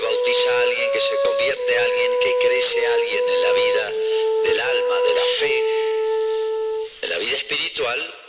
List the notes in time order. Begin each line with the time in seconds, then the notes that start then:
0.00 B4
0.76 C#5
1.55 B4
2.70 A#4
3.08 B4
3.85 A4
4.62 B4
5.37 A4